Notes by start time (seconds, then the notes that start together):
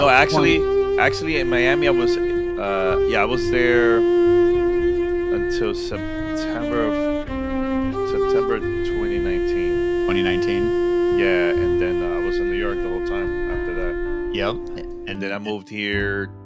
0.00 G4
1.31 F4
2.64 G4
3.30 F4
5.93 D#4
6.60 D4
7.27 C4
7.92 G4
8.60 F4